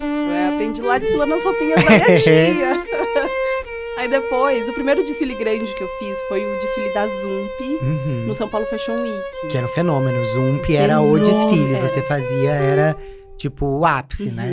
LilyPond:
\new Staff \with { instrumentName = "violin" } { \time 4/4 \tempo 4 = 148 d'2 g'8 a'8 ais'4~ | ais'4 a'4 f'4 ais'4 | c''4 ais'2.~ | ais'4 c''2.~ |
c''1~ | c''4 cis''2 c''4~ | c''2.~ c''8 d''8~ | d''8 c''4. b'4 g'4 | }